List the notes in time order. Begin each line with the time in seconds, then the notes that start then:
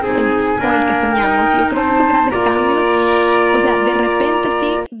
0.00 C4 D#4 G#4 G#5
0.59 A#3 D4 A#4
1.12 D#4 G5
1.74 C4 C5 A5
2.29 A#3 F4 D5 A#5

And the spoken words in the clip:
es con el que soñamos. Yo creo que esos grandes cambios, o sea, de repente sí